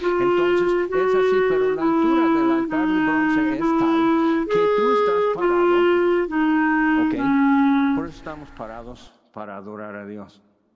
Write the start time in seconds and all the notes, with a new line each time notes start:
0.00 F4
0.88 F#4
1.77 E4
2.67 D#4
3.57 E4
4.46 G#4
5.38 F4
6.28 D#4
7.14 C#4